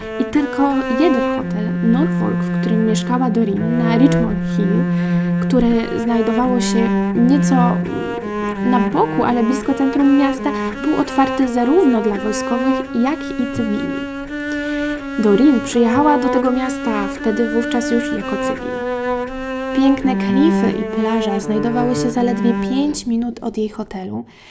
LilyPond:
\new Staff \with { instrumentName = "cello" } { \time 4/4 \tempo 4 = 84 a8 b8 c'4 f2~ | f4 e4 f2 | ais8 a8 g4 f4 ais8 gis8 | g8 dis8 gis8 ais8 c'8 gis8 cis'8 c'8 |
ais4 c'4 cis'2 | d'4 cis'4 b4 cis'4 | d'4. c'8 b4 c'4 | g4 a4 d4 g4 | }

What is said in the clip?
i tylko jeden hotel, Norfolk, w którym mieszkała Doreen na Richmond Hill, które znajdowało się nieco na boku, ale blisko centrum miasta, był otwarty zarówno dla wojskowych, jak i cywili. Doreen przyjechała do tego miasta wtedy wówczas już jako cywil. Piękne klify i plaża znajdowały się zaledwie 5 minut od jej hotelu,